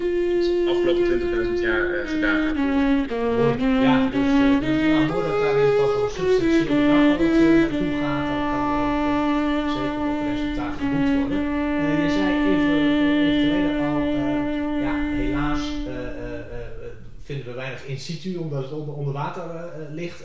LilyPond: \new Staff \with { instrumentName = "viola" } { \time 4/4 \tempo 4 = 117 f'1 | dis'4 cis'4 ais4 c'4 | cis'4 dis'4 gis'2 | fis'8 e'8 d'4 e'4 d'4~ |
d'1~ | d'4 cis'4 d'2~ | d'1~ | d'1 | }